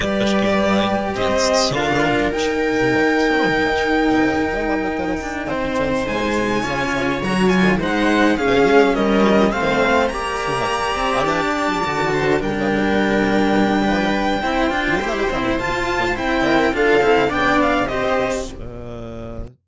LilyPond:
<<
  \new Staff \with { instrumentName = "violin" } { \time 4/4 \tempo 4 = 104 d''2 dis''4 f''4 | g''1~ | g''2~ g''8 gis''4.~ | gis''8 ais''8 gis''8 fis''4 f''4 dis''8~ |
dis''8 f''4 ais''2 a''8~ | a''4. g''2~ g''8~ | g''2. a''4 | g''4 f''4 g''8 f''8 dis''4 | }
  \new Staff \with { instrumentName = "viola" } { \time 4/4 b'2 c''4 ais'4~ | ais'1~ | ais'4. c''2 cis''8~ | cis''4. c''4 gis'4 ais'8~ |
ais'8 c''4 d''2~ d''8~ | d''4 c''8 ais'2~ ais'8 | b'4 c''2.~ | c''8 ais'8 a'4 d''4 c''4 | }
  \new Staff \with { instrumentName = "cello" } { \time 4/4 g'2. f'4 | dis'1~ | dis'2.~ dis'8 f'8~ | f'8 fis'8 f'8 dis'4 cis'4.~ |
cis'8 c'4 g'2~ g'8~ | g'8 fis'4 d'2~ d'8~ | d'4 e'8 f'8 g'8 e'8 f'4 | e'4 f'8 e'8 d'4 g'4 | }
  \new Staff \with { instrumentName = "cello" } { \time 4/4 g2 c'4 d'4 | dis'1~ | dis'4 d'8 c'4 gis4 cis'8~ | cis'8 fis4 gis4 cis'4 g8~ |
g8 a4 ais4. c'8 d'8~ | d'8 d4 g2~ g8~ | g4 c'8 d'8 e'8 c'8 f'4 | c'4 d'8 c'8 b4 c'4 | }
>>